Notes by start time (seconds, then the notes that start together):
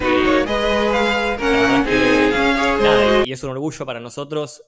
0.00 B3 D#4 F#4 B4
0.24 A#3 C#5
0.44 G#3 G#4 B4 D#5
0.92 F5
1.36 A#3 C#4 A#4 F#5
1.84 C4 D#4 G#4 G#5
2.30 C#4 F5
2.36 C#4
2.55 G#4 C#5
2.78 G#3 C5 D#5
3.03 F#4